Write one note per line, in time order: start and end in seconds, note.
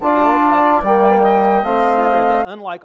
0.00 0.82 D4
0.00 0.84 F4
0.00 1.22 D5
0.00 0.82 A5
0.82 1.63 G3
0.82 1.64 A#3
0.82 1.64 G5
1.22 2.45 D#5
1.63 2.45 A3
1.63 2.45 C4
1.63 2.45 F5